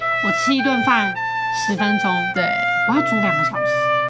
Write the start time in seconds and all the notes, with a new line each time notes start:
0.00 E5
0.57 G5
1.15 A5
1.77 G5
2.35 F5
2.94 E5
3.54 D5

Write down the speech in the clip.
我吃一顿饭十分钟，对，我要煮两个小时，